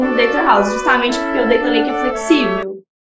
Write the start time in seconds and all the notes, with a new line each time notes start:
0.00 D4 F#4 A4 D5
0.29 C#4
0.54 B3 B4
1.05 C#4 E4 A4 E5
1.58 D4 F#5
1.86 A4 D5
2.11 A3 C#5 E5
2.38 G4